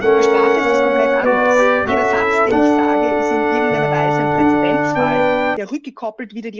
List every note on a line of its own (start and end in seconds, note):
0.00 0.62 A3
0.00 1.24 C#4
0.00 0.62 A#4
0.00 1.24 F#5
0.62 1.22 A#3
0.62 1.22 C#5
1.22 1.83 B3
1.22 1.55 F#4
1.22 1.84 B4
1.22 1.87 D5
1.57 1.86 G4
1.86 2.50 C#4
1.86 2.17 F#4
1.86 4.95 A4
1.86 2.49 E5
2.17 2.48 E4
2.50 5.57 D4
2.50 3.70 D4
2.50 4.94 F#5
3.70 4.31 D3
4.37 4.95 D4
4.94 5.57 B3
4.94 5.57 B4
4.94 5.56 G5